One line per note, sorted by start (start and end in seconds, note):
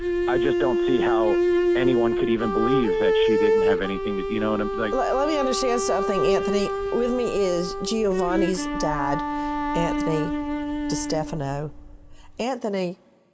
0.00 2.38 F4
2.39 2.84 G4
2.84 3.79 A4
3.82 8.11 G4
8.11 8.30 F#4
8.30 8.54 E4
8.55 11.41 D4